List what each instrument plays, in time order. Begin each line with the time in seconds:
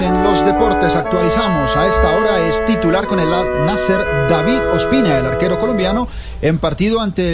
0.00 bassoon D4, clarinet F#4, oboe A4, flute F#5
0.54 clarinet G#4, oboe B4
1.02 bassoon A3, clarinet A4, oboe C#5, flute E5
3.03 bassoon B3, clarinet F#4, oboe B4, flute D#5
4.02 bassoon E3, clarinet G#4, flute E5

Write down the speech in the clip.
en los deportes. Actualizamos. A esta hora es titular con el Al Nasser David Ospina, el arquero colombiano, en partido ante